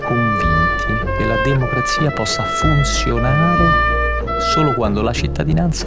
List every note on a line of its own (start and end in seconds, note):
0.00 1.05 D5
1.05 1.58 C5
1.59 2.07 D5
2.07 3.13 E5
3.15 4.22 D5
4.26 4.79 E5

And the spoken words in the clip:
convinti che la democrazia possa funzionare solo quando la cittadinanza